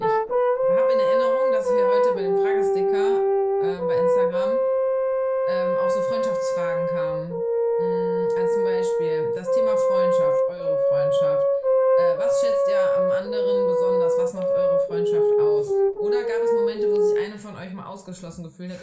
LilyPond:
\new Staff \with { instrumentName = "horn" } { \time 4/4 \tempo 4 = 111 a'8 b'8 c''2 b'4 | g'2. b'4 | c''1~ | c''4. ais'2~ ais'8~ |
ais'4. c''2 cis''8~ | cis''4. c''4 cis''4.~ | cis''8 b'2 cis''4 gis'8~ | gis'4 g'8 gis'8 ais'4 gis'4 | }